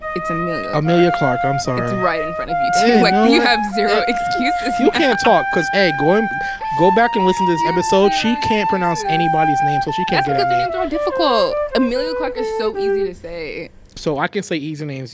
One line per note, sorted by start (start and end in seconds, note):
0.00 0.82 D#5
0.83 1.63 F5
1.63 2.46 D#5
2.47 2.87 F5
2.87 3.28 F#5
3.28 3.69 G#5
3.71 4.94 F5
4.94 6.58 G5
6.59 6.98 A5
6.98 7.79 A#5
7.79 8.00 A5
8.01 8.22 G5
8.23 9.03 A5
9.03 9.85 G5
9.87 10.07 A5
10.07 10.27 G5
10.27 10.68 F5
10.68 10.89 E5
10.91 11.10 D5
11.10 11.49 C5
11.49 11.69 D5
11.70 11.91 C5
11.93 12.34 B4
12.35 12.73 A4
12.73 13.14 G4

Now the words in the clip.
It's Emilia. Emilia Clarke. Clark. I'm sorry. It's right in front of you too. Hey, like no, you have zero eh, excuses. You now. can't talk because hey, go and go back and listen to this episode. She can't pronounce anybody's name, so she can't That's get because the names are difficult. Emilia Clarke is so easy to say. So I can say easy names.